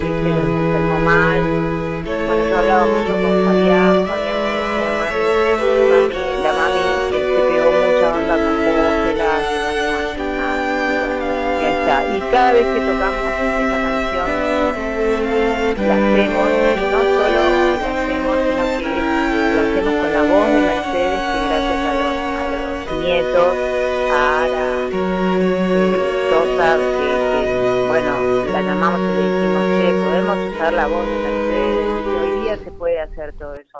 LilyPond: <<
  \new Staff \with { instrumentName = "violin" } { \time 4/4 \tempo 4 = 59 b'2 cis''4 d''4 | e''2 fis''4 d''4 | e''4 fis''4 g''4 f''4 | e''2. f''8 g''8~ |
g''2~ g''16 a''16 g''4 fis''8~ | fis''2~ fis''8 dis''4.~ | dis''8 cis''4. dis''2 | cis''2 b'2 | }
  \new Staff \with { instrumentName = "violin" } { \time 4/4 gis'2 a'4. d''8~ | d''4 cis''8 b'8 cis''4 b'4 | a'2 g'2~ | g'2~ g'8 a'4 b'8 |
c''8 d''4 c''4 ais'8 a'4 | b'8 cis''2 b'4.~ | b'8 ais'8 cis''4. b'16 ais'16 b'4 | ais'2. gis'8 g'8 | }
  \new Staff \with { instrumentName = "viola" } { \time 4/4 e'2. fis'4 | b'4 a'8 g'8 fis'2 | e'4 d'2. | c'2 d'8 c'4 d'8~ |
d'8 g'8 f'8 dis'4 e'4 d'8~ | d'8 cis'2 fis'4.~ | fis'1~ | fis'2 dis'2 | }
  \new Staff \with { instrumentName = "cello" } { \time 4/4 e2 a8 gis8 fis4 | gis4 a4 ais4 b4 | cis'4 d'4 b2 | c'2 b8 a4 g8 |
a8 b4 c'4 cis'4 d'8~ | d'8 ais2 b4.~ | b8 fis4 ais8 b4 b,4 | fis2 gis2 | }
>>